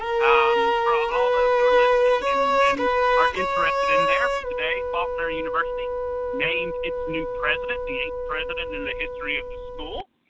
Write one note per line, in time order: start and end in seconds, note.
0.00 1.11 A#4
1.11 2.21 B4
2.21 2.77 C#5
2.78 3.33 B4
3.35 4.43 C#5
4.43 9.98 B4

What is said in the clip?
Um, for all those who are listening and, and are interested in there, today Faulkner University named its new president, the eighth president in the history of the school.